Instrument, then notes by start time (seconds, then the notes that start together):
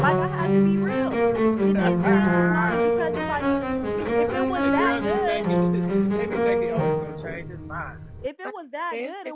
double bass
0.00 F#3
0.43 G3
0.88 C4
1.12 A#3
1.36 A3
1.57 G3
1.79 F3
2.03 G3
2.25 F3
2.69 A#3
3.16 D#4
3.39 C#4
3.61 C4
3.83 G#3
4.07 A#3
4.31 C4
4.54 C#4
4.99 G#3
5.44 F3
5.88 G3
6.09 G#3
6.34 A#3
6.76 D#3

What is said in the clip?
Like I had to be real. It didn't change his mind because it's like now. If it was And that girls good, thinking they be thinking, oh, it's gonna change his mind." if it was that good, it